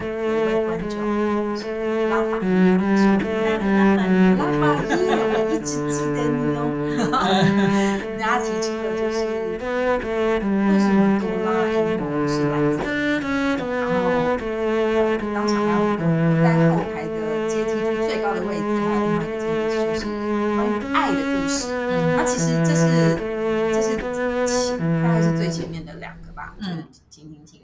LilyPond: \new Staff \with { instrumentName = "cello" } { \time 4/4 \tempo 4 = 75 a4 gis4 a4 fis8 g8 | a8 g8 fis8 d8 a4 d4~ | d4 g4 a2 | b8 a8 g4 a4 d4 |
d'8 cis'8 b4 a4 gis4 | e4 a2 gis4 | a4 gis4 cis'4 b4 | e4 a4 b4 e4 | }